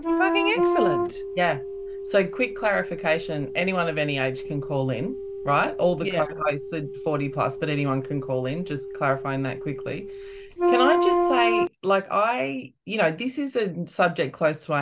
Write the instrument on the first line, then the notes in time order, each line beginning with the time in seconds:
saxophone
0.00 E4
0.52 F4
1.07 G4
10.56 F4